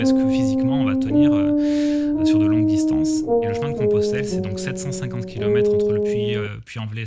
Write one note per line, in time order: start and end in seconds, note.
0.00 1.07 C4
1.11 2.14 D4
2.14 3.21 D#4
3.27 3.76 A#3
3.76 4.29 G#3
4.29 5.36 F#3
5.39 6.46 G#3